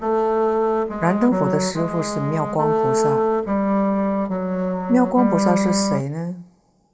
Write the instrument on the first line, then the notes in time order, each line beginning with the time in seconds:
bassoon
0.00 A3
0.89 G#3
1.30 F#3
1.73 G#3
2.57 A3
3.46 G3
4.29 F#3
5.15 G3